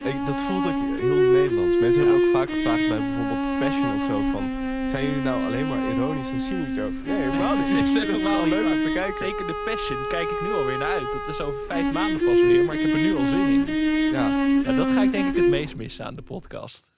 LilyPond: \new Staff \with { instrumentName = "viola" } { \time 4/4 \tempo 4 = 123 cis'2 fis'4 f'4~ | f'4 dis'4 cis'2~ | cis'4 c'2.~ | c'2~ c'8 cis'4.~ |
cis'8 dis'2 gis'4.~ | gis'1 | cis'8 dis'8 f'4 dis'4 cis'4 | dis'4 cis'4 c'4 cis'8 f'8 | }